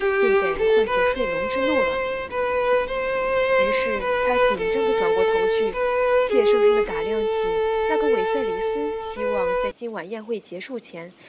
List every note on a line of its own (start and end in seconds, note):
0.00 0.56 G4
0.58 0.86 A4
0.86 1.14 B4
1.14 2.28 C5
2.30 2.87 B4
2.87 4.00 C5
4.00 4.57 B4
4.57 5.71 A4
5.73 6.29 B4
6.29 6.86 G#4
6.88 9.16 A4
9.16 9.71 B4